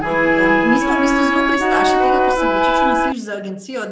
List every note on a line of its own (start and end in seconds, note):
0.00 0.80 E3
0.00 1.58 E4
0.00 0.78 G#4
0.00 1.56 G#5
0.80 1.59 C#4
0.80 1.97 C#5
1.58 2.35 D#4
1.58 2.36 F#4
1.58 2.36 F#5
1.99 3.12 B4
2.35 3.12 E4
2.35 3.12 G#5